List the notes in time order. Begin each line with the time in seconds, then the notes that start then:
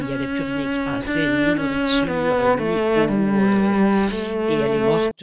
0.00 C#4
1.06 D4
1.57 C#4
2.07 B3
2.58 A3
3.08 G3
4.10 A3